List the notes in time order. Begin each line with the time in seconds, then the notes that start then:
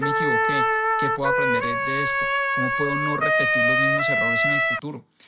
0.01 A4
1.24 B4
1.60 C#5
3.20 D#5
3.98 E5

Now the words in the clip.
me equivoqué? ¿Qué puedo aprender de esto? ¿Cómo puedo no repetir los mismos errores en el futuro?